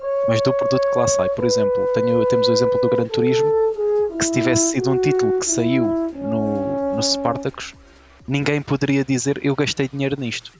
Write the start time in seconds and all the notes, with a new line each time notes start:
0.00 C#5
1.38 B4
3.09 A4
3.75 G#4
4.09 E4
4.76 F#4
5.46 E4
6.12 C#4